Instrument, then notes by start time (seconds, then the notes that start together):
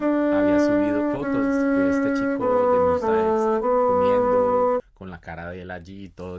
bassoon
0.00 D4
1.20 C#4
2.39 B3
3.01 A3
3.60 B3